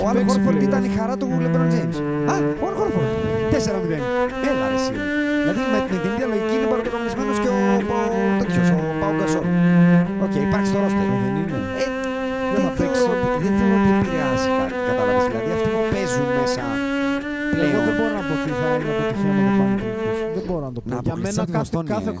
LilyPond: \new Staff \with { instrumentName = "cello" } { \time 4/4 \tempo 4 = 94 g2 e4 d4 | a2~ a16 b8 c'4 d'16~ | d'8. c'8 ais8 a4 ais8 gis8 g16~ | g16 gis8 g8 f8 dis4 f4 g16~ |
g2 c'2 | b4 g4 c'4 b4 | a4 b4 cis'4 d'4~ | d'8 cis'8 b8 a8 g4 a4 | }